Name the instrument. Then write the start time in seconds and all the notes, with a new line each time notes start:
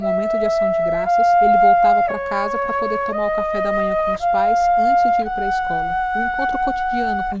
flute
0.00 E5
1.04 F5
2.08 C#5
3.11 D#5
4.19 F5
5.23 F#5